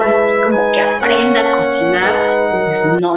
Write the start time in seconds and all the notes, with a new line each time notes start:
0.00 G#3 E4 B4 E5
0.50 D#4 G#5
0.98 A#3 C#4 C#5 F#5
2.00 G#3 D#4 B4
2.50 F#3 A#4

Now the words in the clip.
así como que aprenda a cocinar. Pues no,